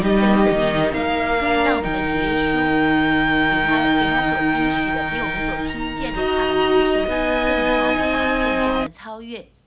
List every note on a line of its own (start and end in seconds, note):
0.00 0.46 G3
0.00 1.36 D#4
0.00 0.93 G4
0.00 0.93 D#5
0.50 0.92 D#3
0.92 1.83 A#3
0.92 6.15 A#4
0.92 1.83 F5
1.40 1.82 D4
1.82 6.14 D#3
1.82 6.13 D#4
1.82 5.68 G5
5.68 7.04 A#5
6.14 7.05 D#4
6.14 7.06 F#4
6.14 8.87 D#5
7.06 7.97 B3
7.06 8.87 D#4
7.06 8.87 G#5
7.98 8.87 C4